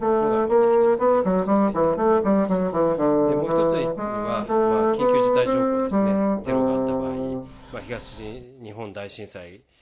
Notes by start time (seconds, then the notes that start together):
0.00 A3
0.48 A#3
0.98 B3
1.24 F#3
1.46 G3
1.73 E3
1.96 A3
2.23 G3
2.48 F#3
2.72 E3
2.96 D3
3.45 E3
3.96 G#3
4.47 A3
4.97 B3
5.44 C4
5.90 G3
6.44 C3